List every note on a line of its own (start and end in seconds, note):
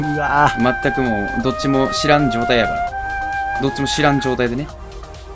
0.00 1.44 G5
1.44 2.17 D#5
2.17 2.90 F5
2.90 3.63 G5
3.64 4.37 G#5